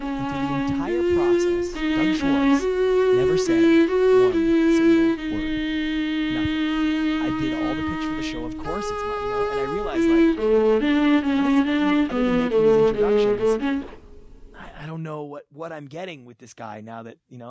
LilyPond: \new Staff \with { instrumentName = "viola" } { \time 4/4 \tempo 4 = 139 cis'2 f'2 | dis'4 cis'4 fis'2 | e'4 fis'4 e'2 | dis'1~ |
dis'1 | gis'2. e'4 | a4 d'4 cis'4 d'4 | b4 a4 gis4 a8 cis'8 | }